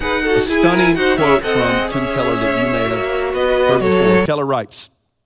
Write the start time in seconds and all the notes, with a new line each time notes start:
0.00 D#4 G#4 B4 F#5
0.22 F#4 A4
0.47 E4 G#4 G#5
0.70 A#4
0.94 D#4 F#4 C5 F#5
1.17 C#4 G#4 C#5 E5
1.42 C4 A4 D#5 F#5
1.66 G#4
1.90 C#4 C#5 E5
2.83 A#3 F#4
3.33 B3 B4 D#5
3.80 F#3 A4 C#5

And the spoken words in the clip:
a stunning quote from Tim Keller that you may have heard before. Keller writes,